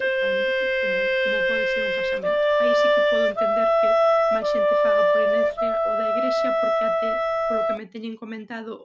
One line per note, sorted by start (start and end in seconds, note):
0.00 2.22 C5
2.22 3.33 D5
3.34 4.41 E5
4.41 5.52 D5
5.56 7.77 E5